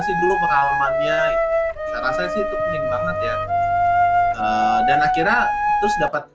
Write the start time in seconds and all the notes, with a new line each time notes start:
0.00 G#5
0.85 E5
1.75 D#5
3.47 F5
4.35 F#5
5.22 G#5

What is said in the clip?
sih dulu pengalamannya? Saya rasa sih itu penting banget ya uh, dan akhirnya terus dapat